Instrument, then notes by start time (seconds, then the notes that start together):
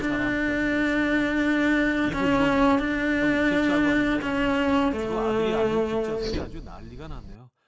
cello
0.00 D4
2.13 C#4
2.79 D4
4.21 C#4
4.92 A3